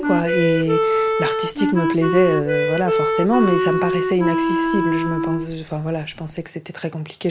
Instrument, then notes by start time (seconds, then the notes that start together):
clarinet
0.00 D4
0.23 B4
0.65 A4
1.55 D4
1.73 E4
1.98 F#4
2.45 B4
2.84 A4
3.29 F#4
4.17 E4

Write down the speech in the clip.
quoi. Et l'artistique me plaisait, euh, voilà, forcément, mais ça me paraissait inaccessible. Je me pense, enfin voilà, je pensais que c'était très compliqué.